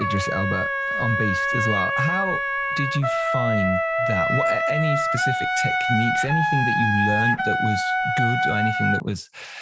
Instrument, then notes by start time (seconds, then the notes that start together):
trumpet
0.00 C#5
3.02 E5
5.17 F#5
6.27 G#5
7.37 F#5